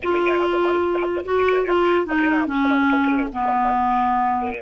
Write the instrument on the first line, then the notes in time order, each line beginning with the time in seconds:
clarinet
0.02 F4
1.24 F#4
1.66 F4
2.06 D#4
2.46 C#4
3.33 B3